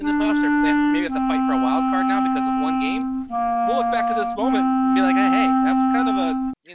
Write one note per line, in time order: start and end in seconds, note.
0.00 1.07 D4
1.07 3.25 C4
3.28 4.37 A#3
4.37 6.54 C4